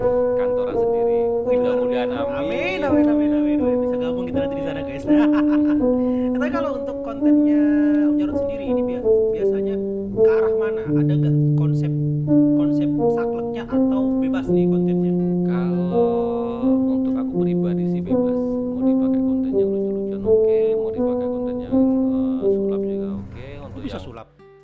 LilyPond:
\new Staff \with { instrumentName = "tuba" } { \time 4/4 \tempo 4 = 83 b4 ais4 b4 cis'4 | d'4 b4 cis'4 d'4 | b4 cis'4 d'4. cis'8 | b8 a8 g4 a4 d4~ |
d4 d'4 ais4 c'4 | f2 ais4 c'4 | f4 b4 c'4 g4 | a4 b4 c'4 g4 | }